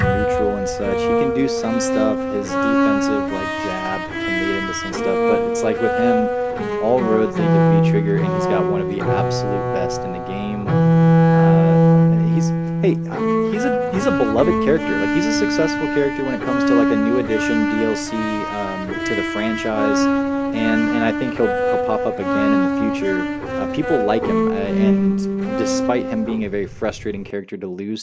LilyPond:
\new Staff \with { instrumentName = "double bass" } { \time 4/4 \tempo 4 = 73 b4 ais4 c'4 cis'4 | dis'4 e'4 ais4 b4 | gis8 fis8 e4 fis4 b,4~ | b,4 e2. |
a8 b8 cis'8 a8 d'2 | cis'4 d'4 dis'4 e'4 | cis'4 d'4 b4 cis'4 | d'8 c'8 b8 a8 g4 c'4 | }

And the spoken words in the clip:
neutral and such. He can do some stuff. His defensive like jab can lead into some stuff, but it's like with him, all roads lead to V trigger, and he's got one of the absolute best in the game uh, uh, he's hey uh, he's a he's a beloved character. Like he's a successful character when it comes to like a new addition dlc um, to the franchise. And and i think he'll he'll pop up again in the future. Uh, people like him uh, and despite him being a very frustrating character to lose